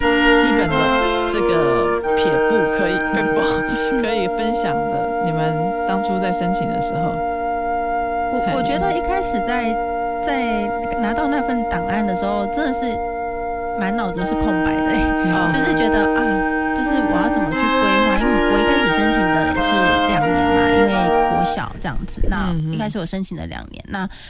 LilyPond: <<
  \new Staff \with { instrumentName = "flute" } { \time 4/4 \tempo 4 = 89 f''2 d''4 g''4~ | g''2 f''2~ | f''1~ | f''1~ |
f''1~ | f''4 g''2.~ | g''2 gis''2 | g''4 f''2 g''4 | }
  \new Staff \with { instrumentName = "oboe" } { \time 4/4 ais'4 c''4 ais'2~ | ais'1~ | ais'1~ | ais'1~ |
ais'1~ | ais'1~ | ais'2 c''4 ais'4~ | ais'4 c''4 ais'2 | }
  \new Staff \with { instrumentName = "clarinet" } { \time 4/4 d'4 c'8 f'4. dis'4~ | dis'2 d'2~ | d'1~ | d'1~ |
d'1~ | d'4 dis'2.~ | dis'2. f'4 | dis'2 d'4 ais4 | }
  \new Staff \with { instrumentName = "bassoon" } { \time 4/4 ais4 a4 ais4 dis4~ | dis2 ais2~ | ais1~ | ais1~ |
ais1~ | ais4 dis'2 dis4~ | dis4 d'4 c'4 d'4 | dis'4 gis4 ais4 dis4 | }
>>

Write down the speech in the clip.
基本的这个撇步可以可以分享的？你们当初在申请的时候？我我觉得一开始在在那个拿到那份档案的时候，真的是满脑子都是空白的，欸，就是觉得啊，就是我要怎么去规划？因为我一开始申请的也是两年嘛，因为国小这样子。那一开始我申请了两年，那